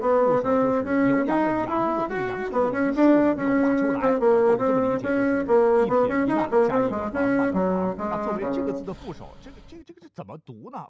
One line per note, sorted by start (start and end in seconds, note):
0.00 0.42 B3
0.43 0.84 C4
0.84 1.26 C#4
1.26 1.68 D#4
1.68 2.09 E4
2.09 2.51 F#4
2.52 2.71 B3
2.71 2.92 C#4
2.95 3.36 D4
3.36 3.99 C#4
4.00 4.19 C4
4.19 4.57 A#3
4.57 4.99 C4
5.02 5.44 C#4
5.47 5.87 A#3
5.87 6.08 B3
6.08 6.27 C#4
6.27 6.48 D#4
6.50 6.70 A#3
6.70 6.90 C4
6.90 7.11 G#3
7.12 7.53 C#4
7.53 7.95 F#3
7.97 8.39 G#3
8.40 8.82 C#3